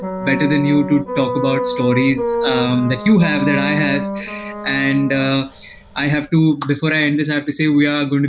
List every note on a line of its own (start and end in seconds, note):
0.00 1.05 F#3
1.05 2.10 B3
2.16 2.66 A#3
2.66 3.18 G#3
3.18 4.23 G3
4.25 5.30 G#3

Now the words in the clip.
better than you to talk about stories um, that you have that I have, and. Uh, I have to before I end this, I have to say we are going to